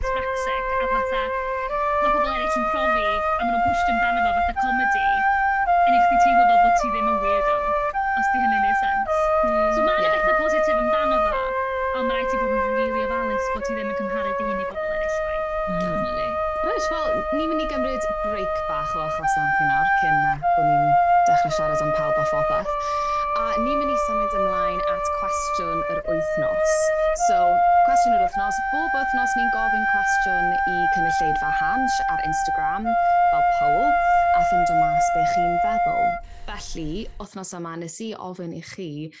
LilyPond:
\new Staff \with { instrumentName = "flute" } { \time 4/4 \tempo 4 = 53 c''4. d''8 dis''4 f''4 | g''4 f''4 d''4 g''4 | dis''2 c''2 | cis''4 dis''2.~ |
dis''4 g''4 f''4 dis''4 | d''2. dis''4 | f''4 g''2.~ | g''4 f''2. | }